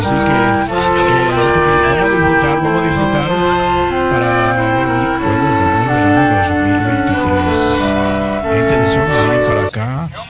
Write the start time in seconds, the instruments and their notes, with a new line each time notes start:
0.00 bassoon G3, clarinet E4, oboe A#4, flute G5
0.67 bassoon F3, clarinet F4, oboe A4, flute A5
1.30 bassoon A#3, oboe D5, flute G5
1.96 clarinet E4, oboe G4
2.61 bassoon A3, oboe C5
2.94 bassoon G3
3.24 bassoon F3, clarinet F4, flute A5
3.88 bassoon C4, flute G5
4.21 oboe D5
4.55 clarinet E4, oboe C5
4.87 oboe A#4
5.18 bassoon C#4, oboe A4, flute A5
5.84 bassoon D4, clarinet D4, flute F#5
6.16 flute G5
6.48 flute F#5
6.82 bassoon C#4
7.12 bassoon B3, oboe B4
7.45 bassoon A3
7.78 bassoon G3, flute E5
8.41 bassoon A3, clarinet C#4, oboe A4
9.06 bassoon D3, clarinet F#4, flute D5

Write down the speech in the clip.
Así que eh, vamos a disfrutar, vamos a disfrutar para, en- bueno, estamos en el verano 2023. Gente de zona vienen para acá